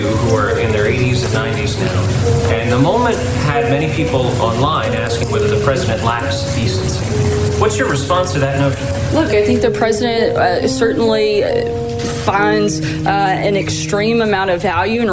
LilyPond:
\new Staff \with { instrumentName = "tuba" } { \time 4/4 \tempo 4 = 136 cis'8 c'8 ais8 gis8 fis4 cis4 | fis4 ais4 b2 | ais4 b4 fis4 b8 ais8 | gis4 fis4 cis'4 fis4 |
gis2 cis2 | cis'4 gis2 ais4 | c'4 cis'4 ais2 | dis1 | }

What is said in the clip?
who are in their 80s and 90s now. And the moment had many people online asking whether the president lacks decency. What's your response to that notion? Look, I think the president uh, certainly uh, finds uh, an extreme amount of value and